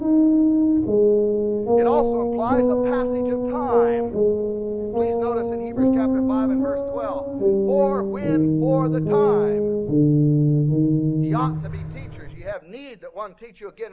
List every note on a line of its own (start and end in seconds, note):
0.00 0.82 D#4
0.86 1.66 G#3
1.66 2.48 A#3
2.48 3.69 B3
3.69 4.10 A#3
4.13 4.93 G#3
4.93 5.75 A#3
5.76 6.58 C4
6.58 7.39 C#4
7.39 8.22 G3
8.24 9.05 D#3
9.05 9.87 G#3
9.88 10.68 D3
10.68 11.50 D#3